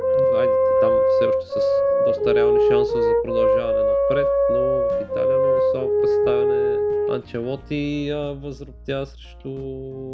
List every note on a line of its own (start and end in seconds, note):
0.00 1.45 C5
1.49 2.17 C#5
2.17 2.88 G#4
2.88 3.24 A#4
3.27 3.62 C5
3.62 5.06 C#5
5.08 5.78 C5
5.78 7.22 G#4